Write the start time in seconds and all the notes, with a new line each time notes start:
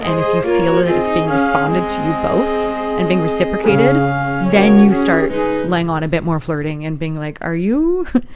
0.00 G#3 G#4 C5 D#5
0.42 A#3 F4 A#4 C#5
0.65 F#4
0.83 C4 F4 G#4 D#5
1.05 D#4
1.26 C#4 F5
1.67 G#3 C4 D#5
3.66 C#3 C#4 F5
4.45 F#4 C#5
4.51 A#3
4.88 C#4 G#4
5.08 F4
5.19 G4
5.28 G#3 D#4 G#4 B4